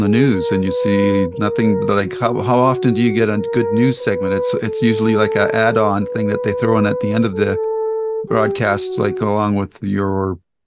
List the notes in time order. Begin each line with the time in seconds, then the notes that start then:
0.00 G#4
0.30 A#4
0.64 B4
1.31 A#4
1.98 F#4
3.29 A#4
3.97 B4
4.62 A4
5.98 B4
7.31 A4
8.27 G4
8.64 F#4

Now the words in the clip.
the news and you see nothing like how how often do you get a good news segment? It's it's usually like an add-on thing that they throw in at the end of the broadcast, like along with your